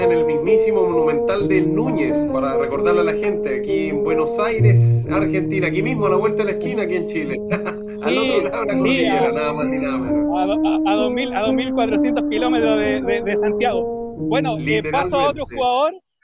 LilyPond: \new Staff \with { instrumentName = "tuba" } { \time 4/4 \tempo 4 = 131 ais4 a4 ais4 dis4 | dis'8 d'8 c'8 ais8 gis2 | g8 gis8 ais4 ais,4 dis4~ | dis4 gis2.~ |
gis2 cis'4 c'4 | ais4 c'4 d'4 dis'4 | b4 c'4 d'4 dis'8 d'8 | c'8 ais8 gis4 ais4 dis4 | }